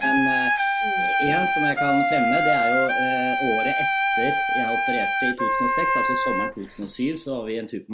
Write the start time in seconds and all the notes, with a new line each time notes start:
0.00 G#5
0.57 G5
1.76 F5
2.88 G5
5.38 C5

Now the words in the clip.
men en som jeg kan fremme, det er jo året etter jeg opererte i 2006, altså sommeren 2007, så var vi en tur på